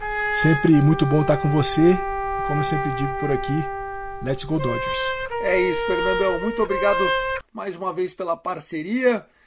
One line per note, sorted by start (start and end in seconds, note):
0.00 0.71 G#4
0.71 4.58 G4
4.58 5.28 C5
5.30 6.69 A#4
6.69 7.39 C5